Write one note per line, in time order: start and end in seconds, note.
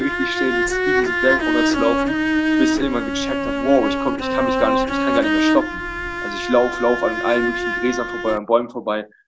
0.00 0.70 F4
0.70 1.05 F#4
1.05 1.40 F4
1.40 1.73 D#4
1.73 2.07 C#4
2.07 2.77 D#4
2.81 4.19 C#4
4.19 4.88 C4
4.88 5.23 C#4
5.23 5.58 D#4
5.58 8.37 F4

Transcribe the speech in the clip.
richtig schnell mit Speed diesen Berg runterzulaufen, bis ich irgendwann gecheckt habe, wow, ich, komm, ich kann mich gar nicht, ich kann gar nicht mehr stoppen. Also ich laufe, laufe an allen möglichen Gräsern vorbei, an Bäumen vorbei,